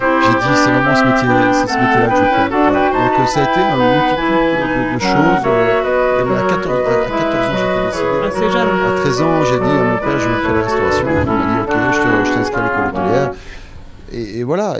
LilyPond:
<<
  \new Staff \with { instrumentName = "flute" } { \time 4/4 \tempo 4 = 144 c''4 d''4 e''4 g''4 | fis''4 g''4 fis''8 g''8 a''4 | g''4 fis''4 gis''2 | fis''4 e''4 dis''4 cis''4 |
dis''4 e''4 dis''4 cis''4~ | cis''2 d''2~ | d''4 cis''4 b'4 a'4~ | a'4 gis'2 fis'4 | }
  \new Staff \with { instrumentName = "oboe" } { \time 4/4 g'1 | a'4 b'4 a'8 b'8 c''8 b'8~ | b'1 | ais'4 cis''4 b'4 ais'4 |
b'1 | ais'2 b'4 a'4 | b'4. a'4 gis'8 e'4 | fis'2 f'4 cis'4 | }
  \new Staff \with { instrumentName = "clarinet" } { \time 4/4 e'4 d'4 c'4 d'4 | c'4 d'8 e'8 fis'2 | e'4 dis'4 e'4 dis'4 | cis'4 fis'2.~ |
fis'4 e'4 fis'4 gis'4 | fis'1 | e'4. fis'4 e'16 d'16 cis'4 | d'2 cis'8 b8 ais4 | }
  \new Staff \with { instrumentName = "bassoon" } { \time 4/4 c'4 b4 c'4 b4 | a4 b8 cis'8 d'4 dis'4 | e'4 b4 e2 | fis4 ais4 b4 fis4 |
b8 ais8 gis4 fis4 e4 | fis2 b4 fis4 | gis4 a4 d8 e8 a,4 | d4 b,4 cis4 fis,4 | }
>>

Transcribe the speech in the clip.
j'ai dit, c'est vraiment ce métier, c'est ce métier-là que je veux faire. Voilà. Donc ça a été une multitude de, de choses. et, mais à 14, à, à 14 ans, j'étais décidé. hein. Assez jeune. Voilà. À 13 ans, j'ai dit à mon père, je veux faire la restauration. Il m'a dit, ok, je t'inscris à l'école hôtelière. Et, et voilà.